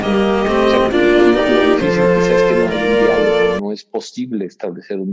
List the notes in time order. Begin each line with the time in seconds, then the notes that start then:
0.00 G3 A#3 G4 D#5
0.45 A3 C4
0.90 A#3 D4 F4 D5
1.34 D#4 G4
1.79 F3 F4 A4 C5
2.69 A#3 A#4 D5
3.13 A4